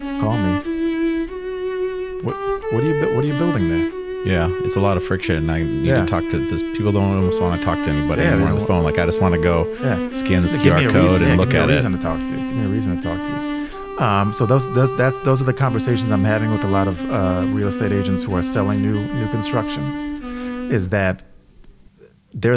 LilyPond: \new Staff \with { instrumentName = "viola" } { \time 4/4 \tempo 4 = 92 cis'8 d'8 e'4 fis'4. g'8 | a'4 d'8 e'8 fis'2 | e'2. a8 d'8~ | d'8 cis'8 a2 b8 c'8 |
d'8 c'8 d'8 b8 c'2 | d'4 g'2. | c'4 d'4 c'4 b4 | c'4 d'2 b4 | }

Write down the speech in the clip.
Call me. What what are you what are you building there? Yeah, it's a lot of friction. And I need Yeah. to talk to this. People don't almost want to talk to anybody Yeah, anymore on the phone. Like I just want to go Yeah. scan this Give QR code reason- and look give me at a it. reason to talk to you. Give me a reason to talk to you. Um, so those, those that's those are the conversations I'm having with a lot of uh, real estate agents who are selling new new construction. Is that they're